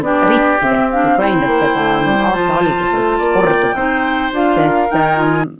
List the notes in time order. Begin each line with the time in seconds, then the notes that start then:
0.00 B3 D4 G4 D5
0.61 C4 E5
0.91 D4 F5
1.18 E4 C5 G5
1.46 A#3
1.74 A3
2.04 G3
2.32 F3 F4 A5
2.90 A3
3.18 A#3 D5
3.45 G5
3.74 C4 D#4 C5
4.31 D4 F4 F5
4.62 A#4
4.89 D#4 G5
5.15 F4 G#5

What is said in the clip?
riskidest ukrainlastega aasta alguses korduvalt sest ähm,